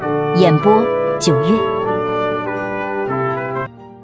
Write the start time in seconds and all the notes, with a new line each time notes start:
0.00 D3 F#4 A4 D5
0.60 G#3 E4 B4
1.22 A3 A4 C#5
1.55 G3
1.85 F#3 D4 D5
2.43 G3 G4 B4
3.06 C3 E4 A4
3.36 B4
3.54 C5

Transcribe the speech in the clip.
演播九月。